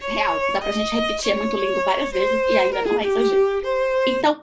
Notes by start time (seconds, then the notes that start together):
0.00 C#5
0.61 D#5
1.22 C#5
2.12 C5
2.72 A#4
2.85 G#4
3.04 G4
3.63 C5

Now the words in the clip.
Real, dá pra gente repetir, é muito lindo várias vezes e ainda não é exagero. Então,